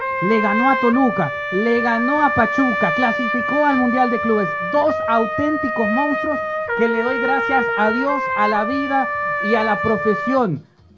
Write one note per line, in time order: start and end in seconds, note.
0.00 0.92 C5
0.92 4.85 D5
4.87 6.68 D#5
6.68 8.06 A#4
8.08 8.54 C5
8.54 10.38 D5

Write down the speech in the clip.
le ganó a Toluca, le ganó a Pachuca, clasificó al Mundial de Clubes. Dos auténticos monstruos que le doy gracias a Dios, a la vida y a la profesión